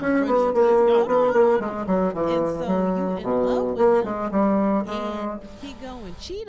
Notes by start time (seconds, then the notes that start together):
0.00 C#4
0.26 B3
0.53 A#3
1.05 B3
1.33 A#3
1.59 G#3
1.86 F#3
2.13 E3
2.66 F#3
3.22 B2
3.77 A#3
4.03 G#3
4.31 G3
4.86 G#3